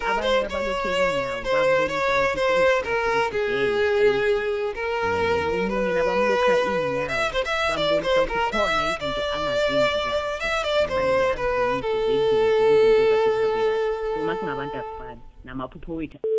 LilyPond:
\new Staff \with { instrumentName = "violin" } { \time 4/4 \tempo 4 = 127 ais'8 c''8 cis''2 c''4 | cis''4 c''4 ais'4 gis'4~ | gis'2 ais'2 | b'2. e''8 c''16 e''16~ |
e''8 d''8 c''8 ais'8 e''4 d''4~ | d''2 e''8 d''8 c''4 | b'4 a'2.~ | a'1 | }